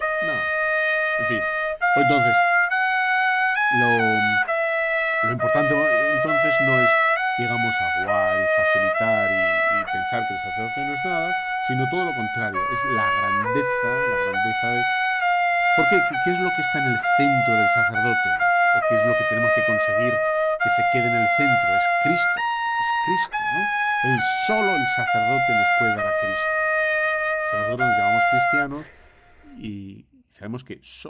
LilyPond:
\new Staff \with { instrumentName = "trumpet" } { \time 4/4 \tempo 4 = 67 dis''2 f''4 fis''4 | gis''8 fis''8 e''4 dis''4 e''4 | fis''4 dis''4 e''4 fis''4~ | fis''2 cis''4 b'4 |
fis''4 f''4 fis''4 f''4 | fis''8 f''8 dis''2 f''4~ | f''4 ais''4 gis''4 fis''4 | f''4 dis''2 f''4 | }